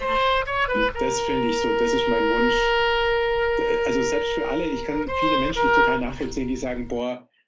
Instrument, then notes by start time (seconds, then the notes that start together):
oboe
0.00 C5
0.46 C#5
0.68 B4
0.94 A#4
5.07 C5
5.55 A#4